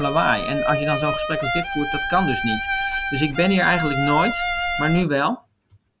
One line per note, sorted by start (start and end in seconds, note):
0.00 1.43 D#5
1.43 1.63 F5
1.63 3.32 G5
3.35 5.04 F5